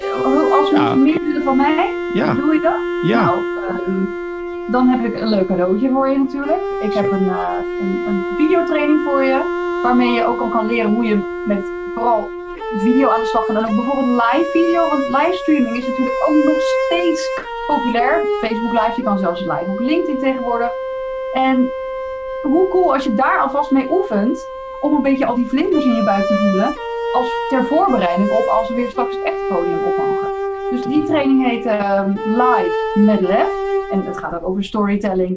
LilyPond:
\new Staff \with { instrumentName = "violin" } { \time 4/4 \tempo 4 = 56 g'4 f'2.~ | f'2 g'4 f'4~ | f'2.~ f'8. a'16~ | a'8. cis''2 c''4~ c''16~ |
c''16 ais'8 gis'8 ais'8 c''2~ c''16~ | c''1 | d''4 ais'4 c''4 g'4~ | g'2 a'4 g'4 | }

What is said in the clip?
eh, Als mensen meer willen van mij, Ja, doe je dat? ja. Nou, ehm, dan heb ik een leuk cadeautje voor je natuurlijk. Ik heb een, eh, een, een videotraining voor je. Waarmee je ook al kan leren hoe je met vooral video aan de slag kan. En ook bijvoorbeeld live video. Want livestreaming is natuurlijk ook nog steeds populair. Facebook live, je kan zelfs live op LinkedIn tegenwoordig. En hoe cool als je daar alvast mee oefent. Om een beetje al die vlinders in je buik te voelen. Als ter voorbereiding op als we weer straks het echte podium op mogen. Dus die training heet ehm, Live met Lef. En het gaat ook over storytelling.